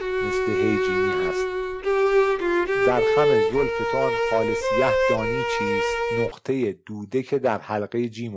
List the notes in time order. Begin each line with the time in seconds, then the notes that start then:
0.00 F#4
1.83 G4
2.40 F4
2.66 G4
2.95 A4
3.54 A#4
4.61 C5
5.17 A#4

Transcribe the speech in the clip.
مثل هی جیمی هست. در خم زلف تو آن خال سیه دانی چیست؟ نقطه دوده که در حلقه جیم